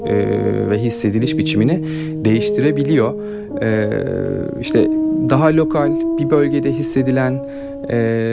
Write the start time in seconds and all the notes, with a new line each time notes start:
0.00 A#3
1.18 D#3
2.32 G#3
3.50 C#4
4.65 D#4
5.78 E4
6.94 C#4